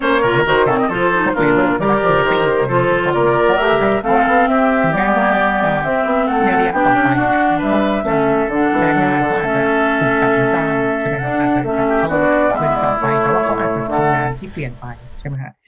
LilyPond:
<<
  \new Staff \with { instrumentName = "flute" } { \time 4/4 \tempo 4 = 134 cis''4 c''8 cis''16 dis''16 c''4 ais'4 | d''4 c''2 d''4 | e''4 f''4 e''4 d''4~ | d''4 e''4 fis''4 g''4 |
fis''4 e''2 fis''4~ | fis''4 e''2.~ | e''4 fis''4 e''4 d''4 | e''8 d''8 cis''2 fis''4 | }
  \new Staff \with { instrumentName = "oboe" } { \time 4/4 c''8 ais'4 a'16 g'16 a'4 f'4 | ais'2 a'4 ais'4~ | ais'4 a'4 g'2~ | g'2 a'4 g'4 |
fis'4 b'4 a'2~ | a'1~ | a'2~ a'8 g'8 fis'4 | e'2. a'4 | }
  \new Staff \with { instrumentName = "clarinet" } { \time 4/4 cis'8 f'8 fis'8 c'8 f'8 dis'8 d'4 | g'2 f'2 | g'4 c'2 b4~ | b4 c'2 d'4~ |
d'2 cis'4 d'4~ | d'4 cis'2.~ | cis'4 d'4 cis'4 d'4 | b4 a2. | }
  \new Staff \with { instrumentName = "bassoon" } { \time 4/4 ais4 dis4 f4 ais,4 | g8 f8 dis4 f4 ais4 | a8 g8 a8 b8 c'4 g4~ | g4 c'8 b8 a4 b8 cis'8 |
d'4 g4 a4 d8 e8 | fis8 d8 a2.~ | a4 d'4 a4 b4 | gis4 a4 a,4 d4 | }
>>